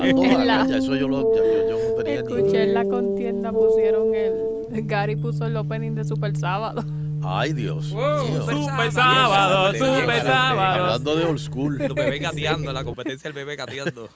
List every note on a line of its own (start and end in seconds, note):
0.00 1.17 C4
1.17 2.34 A3
2.34 3.51 G3
3.52 4.67 A3
4.67 12.91 D3